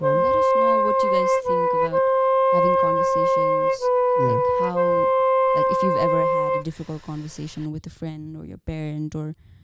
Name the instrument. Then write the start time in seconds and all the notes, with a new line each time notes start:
saxophone
0.00 C5
1.42 B4
1.90 C5
3.78 B4
4.74 C5